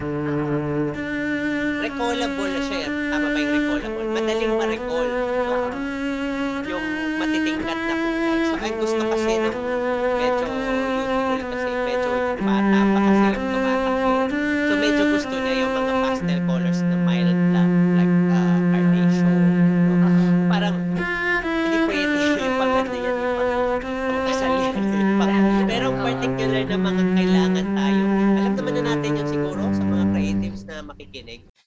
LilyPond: \new Staff \with { instrumentName = "cello" } { \time 4/4 \tempo 4 = 63 d4 d'4 cis'4 d'4 | a4 b4 cis'4 dis'4 | e'4 a4 b4 c'4 | b4 g4 c'4 d'4 |
c'4 f2.~ | f2 f'8 e'8 d'8 c'8 | b4 c'4 g4 c4 | fis4 g4 d4 g,4 | }